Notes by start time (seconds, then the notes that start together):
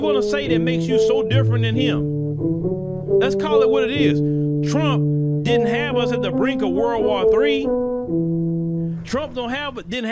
0.00 G#3
0.46 E3
0.89 A3
1.30 A2
1.73 D3
2.40 E3
2.62 F#3
3.08 G3
3.48 A3
3.95 D3
5.45 A#3
5.90 B3
6.32 C4
6.75 C#4
6.99 B3
7.19 A3
7.63 B3
8.07 E3